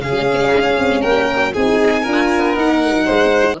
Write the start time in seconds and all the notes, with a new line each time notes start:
0.00 C#3 C#4 G#4 F5
0.54 C#4
0.78 C4
1.01 A#3 A#4 G5
1.53 C4 D#4 G#4 G#5
2.02 D4 F4 A#4
2.54 D#4 F#5
3.05 G#3 C5